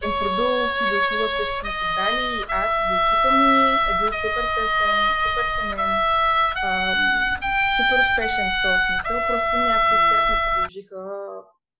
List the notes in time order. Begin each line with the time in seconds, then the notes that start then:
0.01 C#5
1.63 D#5
2.48 E5
4.11 D#5
5.77 E5
6.55 F#5
7.41 G5
8.20 F#5
9.04 E5